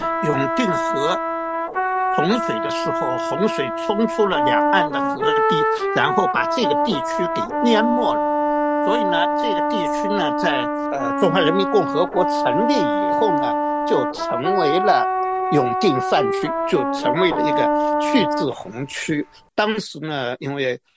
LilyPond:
\new Staff \with { instrumentName = "trombone" } { \time 4/4 \tempo 4 = 104 e'2. fis'4 | e'2.~ e'8 d'8~ | d'8 cis'8 a'4 g'8 fis'8 e'8 d'8 | e'4 d'2.~ |
d'2. cis'4~ | cis'4 d'2.~ | d'8 e'8 fis'2. | g'8 e'8 cis'8 d'16 e'16 d'2 | }